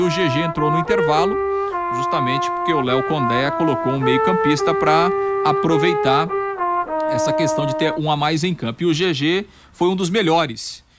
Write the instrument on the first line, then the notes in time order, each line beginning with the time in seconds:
trombone
0.00 E4
0.56 F4
0.86 A#4
1.15 G4
1.71 F4
2.87 G4
3.16 F4
3.43 E4
4.01 A4
4.57 G4
5.69 G#4
6.29 G4
6.57 F4
6.87 D#4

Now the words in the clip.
o GG entrou no intervalo, justamente porque o Léo Condé colocou um meio-campista para aproveitar essa questão de ter um a mais em campo. E o GG foi um dos melhores